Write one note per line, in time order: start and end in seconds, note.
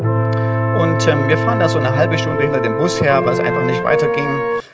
0.00 2.31 A2
0.00 3.08 C4
0.00 3.08 E4
0.00 3.08 A4
2.31 3.08 A3
3.08 3.87 F3
3.08 4.60 F4
3.08 3.85 A4
3.08 3.84 C5
3.84 4.60 A#3
3.84 4.60 A#4
3.84 4.60 C#5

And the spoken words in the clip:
Und ähm, wir fahren da so eine halbe Stunde hinter dem Bus her, weil es einfach nicht weiterging.